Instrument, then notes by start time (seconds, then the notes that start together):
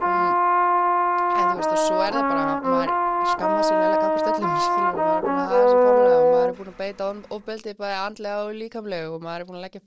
trombone
0.00 F4
1.57 D#4
2.12 C#4
2.62 C4
2.86 F4
3.41 D#4
4.41 F4
4.96 D#4
5.24 C#4
5.49 B3